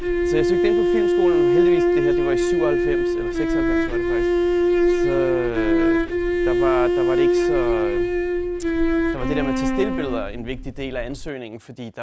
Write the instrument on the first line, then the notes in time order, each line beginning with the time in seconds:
viola
0.00 F4
3.35 E4
3.90 F4
5.53 E4
6.09 F4
8.62 E4
9.18 C4